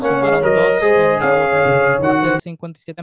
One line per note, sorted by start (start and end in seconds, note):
0.00 0.21 A#3
0.00 0.41 C#4
0.00 0.80 C#5
0.00 0.23 F#5
0.21 0.41 G#3
0.21 0.43 F5
0.42 0.81 F#3
0.42 0.81 A#4
0.42 1.20 D#5
0.81 1.21 G#3
0.81 2.01 G#4
0.81 1.20 C5
1.20 1.62 C#4
1.20 2.20 C#5
1.20 2.00 F5
1.65 1.98 C#3
1.98 2.38 D#3
1.98 2.40 F#4
1.98 2.40 F#5
2.20 2.40 C5